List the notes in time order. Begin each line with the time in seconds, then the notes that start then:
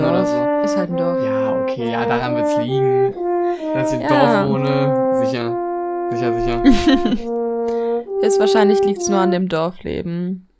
0.00 D4
0.88 C4
1.77 A#3
2.25 D4
2.67 G4
3.15 F4
3.57 D#4
4.03 D4
4.47 C4
5.35 F4
7.16 A#3
8.06 G4
8.96 F4